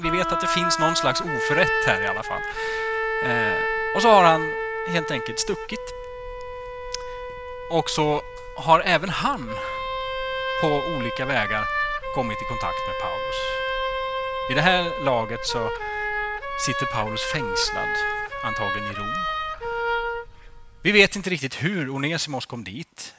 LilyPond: \new Staff \with { instrumentName = "oboe" } { \time 4/4 \tempo 4 = 95 e'2 a'4. gis'8 | a'1~ | a'4 b'2.~ | b'2. c''4~ |
c''2 d''4 c''4~ | c''1~ | c''8 ais'8 gis'4 cis''4 c''8 ais'8 | gis'4 cis''4 dis''4 ais'4 | }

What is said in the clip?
Vi vet att det finns någon slags oförrätt här i alla fall. Eh, och så har han helt enkelt stuckit. Och så har även han på olika vägar kommit i kontakt med Paulus. I det här laget så sitter Paulus fängslad antagligen i Rom. Vi vet inte riktigt hur Onesimos kom dit.